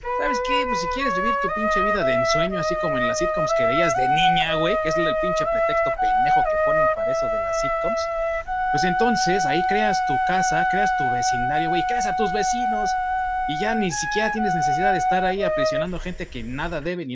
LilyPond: \new Staff \with { instrumentName = "flute" } { \time 4/4 \tempo 4 = 121 b'2 cis''4 dis''4 | e''4 dis''2 e''4 | fis''4 dis''2 e''4 | fis''4 dis''4 e''2~ |
e''4 fis''2.~ | fis''1~ | fis''1 | gis''4 fis''2 dis''4 | }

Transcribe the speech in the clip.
¿Sabes qué? Pues si quieres vivir tu pinche vida de ensueño, así como en las sitcoms que veías de niña, güey, que es el pinche pretexto pendejo que ponen para eso de las sitcoms, pues entonces ahí creas tu casa, creas tu vecindario, güey, creas a tus vecinos y ya ni siquiera tienes necesidad de estar ahí aprisionando gente que nada debe ni